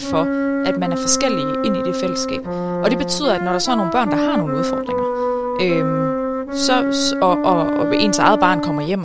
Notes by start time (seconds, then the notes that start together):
0.00 C#4
0.80 C4
2.44 F3
3.22 F4
3.64 E4
4.04 D4
4.44 C4
4.84 B3
5.66 C4
6.45 C#4
7.26 D4